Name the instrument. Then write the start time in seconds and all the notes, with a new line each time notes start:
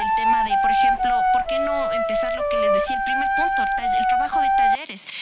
flute
0.00 A5
0.49 G5
0.97 F#5
1.45 E5
2.38 D5
2.86 G5
3.80 F#5
4.31 G5